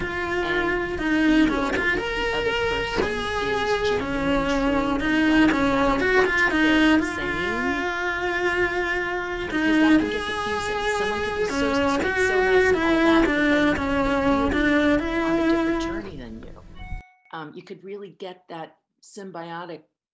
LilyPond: \new Staff \with { instrumentName = "cello" } { \time 4/4 \tempo 4 = 120 f'2 dis'4 cis'8 f'8 | ais'2 gis'2 | cis'2 dis'4 cis'4 | fis'8 f'8 dis'4 f'2~ |
f'2. dis'4 | gis'2. cis'4 | fis'4. e'4 d'4 cis'8~ | cis'4 d'4 e'2 | }